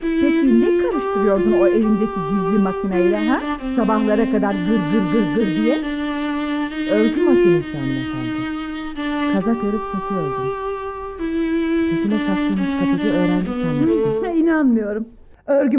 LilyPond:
\new Staff \with { instrumentName = "viola" } { \time 4/4 \tempo 4 = 134 e'4 f'4 g'4 f'4 | g'2~ g'8 f'8 dis'8 d'8 | c'2 d'2 | dis'4 d'2 dis'4 |
f'4 dis'2. | d'4 g'2.~ | g'4 e'2 d'4 | cis'4 d'4 b4 a4 | }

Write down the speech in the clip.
Peki ne karıştırıyordun o evindeki gizli makineyle ha? Sabahlara kadar gır gır gır gır diye. Örgü makinesi hanımefendi. Kazak örüp satıyordum. Peşime taktığınız kapıcı öğrendi sanmıştım. Hı, inanmıyorum. Örgü